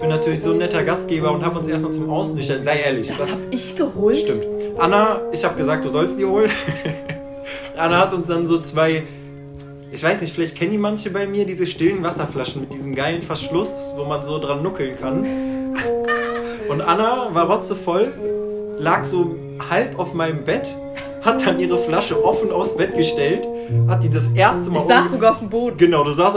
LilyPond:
\new Staff \with { instrumentName = "tuba" } { \time 4/4 \tempo 4 = 76 ais8 gis8 fis8 f8 dis4 cis4 | fis4 gis4 ais4 c'4 | cis'2 cis2~ | cis1~ |
cis4 cis'2 c'4 | ais4 gis4 fis4 gis4 | cis2 cis'4 c'8 ais8 | a4 ais4 ais,4 f4 | }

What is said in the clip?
bin natürlich so ein netter Gastgeber und habe uns erstmal zum Ausnüchtern. Sei ehrlich. Das habe ich geholt. Stimmt. Anna, ich habe gesagt, du sollst die holen. Anna hat uns dann so zwei, ich weiß nicht, vielleicht kennen die manche bei mir, diese stillen Wasserflaschen mit diesem geilen Verschluss, wo man so dran nuckeln kann. Und Anna war rotzevoll lag so halb auf meinem Bett, hat dann ihre Flasche offen aufs Bett gestellt, hat die das erste Mal. Ich saß sogar auf dem Boden. Genau, du saßt